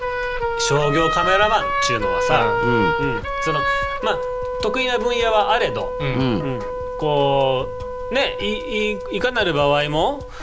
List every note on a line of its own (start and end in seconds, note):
0.00 0.40 B4
0.40 0.80 A#4
0.80 1.59 D#5
1.59 1.99 C#5
1.99 2.39 B4
2.40 3.20 A#4
3.23 4.00 C#5
4.00 10.40 B4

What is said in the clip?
商業カメラマンっちゅうのはさ、うん。うん。そのまあ得意な分野はあれど、うんうん。うん。こうねいいいかなる場合も